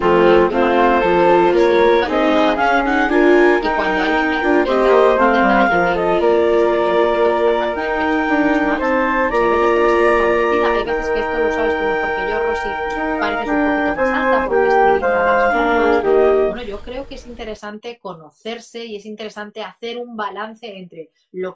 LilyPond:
<<
  \new Staff \with { instrumentName = "clarinet" } { \time 4/4 \tempo 4 = 116 f'4 c''2 cis''4 | dis''4 f''8 fis''8 gis''4 g''4~ | g''4 dis''4 f''4. dis''8 | d''2. g''4~ |
g''4 a''4 ais''2~ | ais''4 g''2.~ | g''4. f''8 g''4 gis''4 | g''4 f''2 dis''4 | }
  \new Staff \with { instrumentName = "flute" } { \time 4/4 c'4 f'4 a'4 ais'4 | gis'2 ais'2~ | ais'4 c''2 ais'8 a'8 | ais'1~ |
ais'4 c''4 d''2~ | d''4 ais'2.~ | ais'2. c''4 | g'4 c''4 ais'8 gis'8 g'4 | }
  \new Staff \with { instrumentName = "viola" } { \time 4/4 a4 c'4 f'2 | dis'4 cis'8 dis'8 f'4 dis'4~ | dis'8 f'8 g'4 c'4 f'4~ | f'2. dis'4~ |
dis'2 f'2~ | f'4 dis'2.~ | dis'1~ | dis'2 d'4 ais4 | }
  \new Staff \with { instrumentName = "bassoon" } { \time 4/4 f4 a4 f4 ais4 | c'4 cis'4 d'4 dis'4~ | dis'8 d'8 c'8 ais8 a8 g8 f4 | ais2. dis'4 |
d'4 c'4 ais2~ | ais4 dis2.~ | dis4 dis'4 d'4 c'4 | ais4 gis4 ais4 dis4 | }
>>